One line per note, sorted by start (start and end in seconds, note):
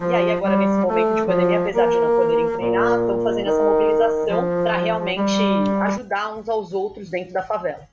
0.00 0.41 F3
0.43 0.86 G3
0.88 1.26 A3
1.26 1.69 F3
1.74 2.59 A#3
2.59 3.44 A#2
3.44 4.29 D#3
4.29 5.14 F3
5.15 5.98 G3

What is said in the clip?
E aí, agora, nesse momento de pandemia, apesar de não poderem treinar, estão fazendo essa mobilização para realmente ajudar uns aos outros dentro da favela.